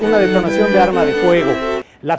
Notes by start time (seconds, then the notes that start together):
0.00 B3 D#4 A4 F#5
0.20 F#3
0.44 G3 E4 B4 G5
0.69 D4
0.90 A3 C4 A4 F#5
1.12 B3 D4
1.35 C4 E4 G4 E5
1.59 F#4 A4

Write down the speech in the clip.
una detonación de arma de fuego. La